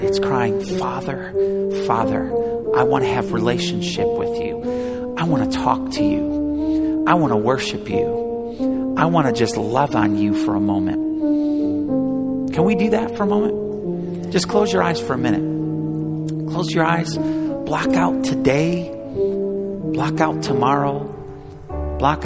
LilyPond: \new Staff \with { instrumentName = "tuba" } { \time 4/4 \tempo 4 = 91 g4 fis4 g4 c'8 ais8 | a8 g8 f4 ais4 b4 | c'4 d'4 dis'4 gis4 | ais4 c'4 ais4 dis'4~ |
dis'4 d'4 c'4 ais4 | gis4 f4 ais4 dis4~ | dis2 dis'8 cis'8 c'4 | cis'4 g4 dis4 gis4 | }